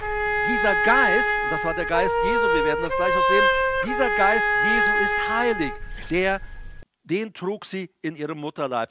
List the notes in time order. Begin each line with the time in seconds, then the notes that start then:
0.00 G#4
1.92 A#4
2.89 C5
3.87 G#4